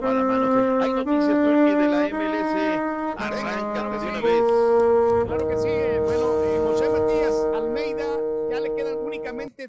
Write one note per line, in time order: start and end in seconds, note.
0.00 1.05 C4
1.05 2.10 D4
2.11 3.16 D#4
3.19 4.21 G#3
4.21 5.26 A#3
5.26 9.47 D#3